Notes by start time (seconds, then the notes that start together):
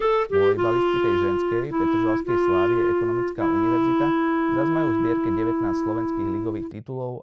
0.00 A4
0.29 G4
0.55 F4
1.68 E4
2.24 F4
3.36 E4